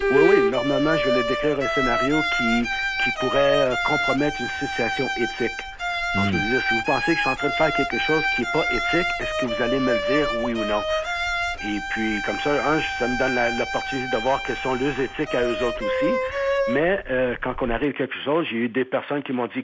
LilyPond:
\new Staff \with { instrumentName = "violin" } { \time 4/4 \tempo 4 = 114 g'4 d''2 e''4 | f''4 g''4 dis''4 f''4 | g''2. f''4 | g''4 gis''4 f''4 g''4 |
f''4. dis''8 d''2 | dis''4 f''4 g''2~ | g''1~ | g''4 dis''4 c''4 cis''4 | }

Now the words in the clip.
Oui, oui. Normalement, je vais décrire un scénario qui, qui pourrait euh, compromettre une situation éthique. Donc, je veux hmm. dire, si vous pensez que je suis en train de faire quelque chose qui n'est pas éthique, est-ce que vous allez me le dire, oui ou non? Et puis, comme ça, un, ça me donne l'opportunité de voir quelles sont leurs éthiques à eux autres aussi. Mais euh, quand on arrive à quelque chose, j'ai eu des personnes qui m'ont dit